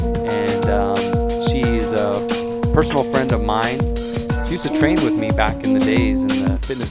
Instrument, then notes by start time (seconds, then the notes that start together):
tuba
0.00 A#3
4.70 D#4
5.16 C#4
5.63 C4